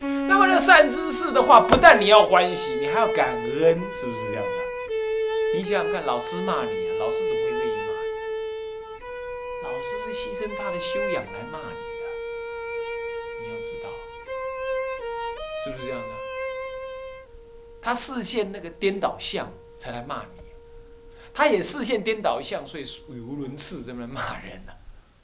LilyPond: \new Staff \with { instrumentName = "violin" } { \time 4/4 \tempo 4 = 80 cis'4 fis'4. gis'8 a'4~ | a'4 b'4. a'4 gis'8 | a'1 | b'2 c''4 ais'4~ |
ais'2. c''4 | ais'8 dis''8 c''2 ais'4~ | ais'1~ | ais'1 | }